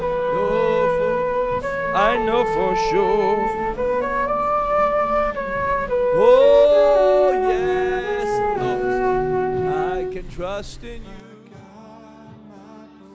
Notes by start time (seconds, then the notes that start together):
0.00 B4
1.61 C#5
2.14 A4
3.76 B4
4.01 C#5
4.26 D5
5.34 C#5
5.88 B4
6.39 A#4
6.71 G#4
6.94 F#4
8.03 G#4
8.56 F#4